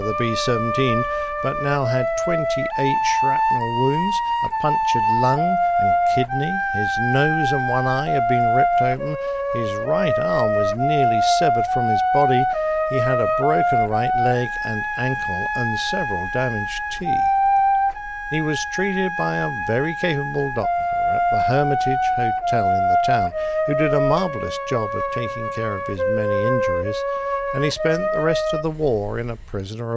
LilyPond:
\new Staff \with { instrumentName = "flute" } { \time 4/4 \tempo 4 = 67 d''2 e''4 a''4 | ais''4 a''4 f''4 g''4~ | g''4 f''4 cis''4 dis''4 | f''4 fis''4 dis''4 f''8 fis''8 |
gis''2. g''4 | gis''2. f''4 | fis''4 f''4 dis''4 cis''4~ | cis''4 c''4 cis''4 dis''4 | }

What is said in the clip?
of the B 17, but now had 28 shrapnel wounds, a punctured lung and kidney. His nose and one eye had been ripped open. His right arm was nearly severed from his body. He had a broken right leg and ankle and several damaged teeth. He was treated by a very capable doctor at the Hermitage Hotel in the town, who did a marvellous job of taking care of his many injuries, and he spent the rest of the war in a prisoner